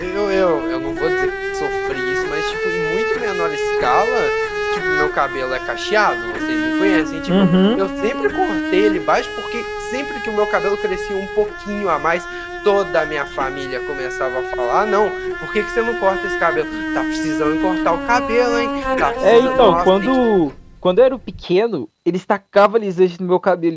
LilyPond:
\new Staff \with { instrumentName = "cello" } { \time 4/4 \tempo 4 = 94 e'4. fis'8 g'4 fis'8 gis'8 | a'4 gis'4 a'4 gis'8 fis'8 | f'2 dis'4 cis'4~ | cis'4 dis'4 gis'2~ |
gis'2 f'2~ | f'4 fis'2. | f'2 dis'2 | cis'4. c'16 ais16 c'4 f'4 | }